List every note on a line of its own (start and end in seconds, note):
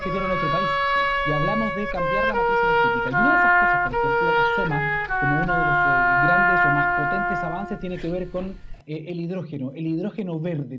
0.00 1.95 C#5
1.96 2.33 C5
2.33 3.11 A#4
3.11 3.89 F4
3.92 4.69 A#4
4.69 5.08 G#4
5.08 5.46 F#4
5.46 7.80 F4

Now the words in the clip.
que tiene nuestro país. Y hablamos de cambiar la matriz energética. Y una de esas cosas, por ejemplo, asoma como uno de los eh, grandes o más potentes avances, tiene que ver con eh, el hidrógeno, el hidrógeno verde.